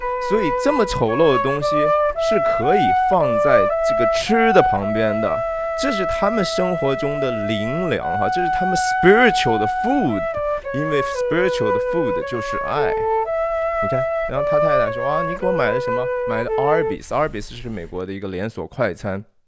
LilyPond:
\new Staff \with { instrumentName = "flute" } { \time 4/4 \tempo 4 = 113 b'2 cis''4 d''4 | e''4 fis''4 d''4 e''4 | fis''4 e''2.~ | e''2. fis''4~ |
fis''2. e''8 d''8 | cis''4 b'2 cis''4 | a'4 e''2 d''4 | cis''4 b'2 a'4 | }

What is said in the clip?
所以这么丑陋的东西。是可以放在这个吃的旁边的，这是他们生活中的灵粮哈，这是他们 spiritual 的 food，因为 spiritual 的 food 就是爱。你看，然后他太太说啊，你给我买的什么？买的 Arby's，Arby's 是美国的一个连锁快餐，